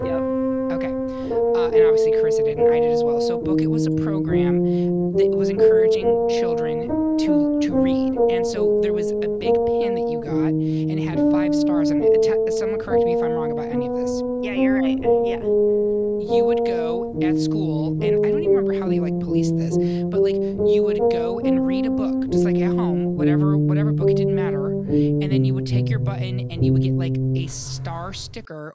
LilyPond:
\new Staff \with { instrumentName = "tuba" } { \time 4/4 \tempo 4 = 70 c'4. ais8 a4 ais4 | dis4 f4 g8 a8 ais4 | dis'8 d'8 c'8 ais8 gis4 ais4 | dis4 d'4 a4 ais4 |
b4 c'8 ais8 gis4 ais4 | dis4 gis8 g8 f8 e8 f8 g8 | gis8 ais8 c'4 f4 d4 | g4 d8 c8 b,4 c4 | }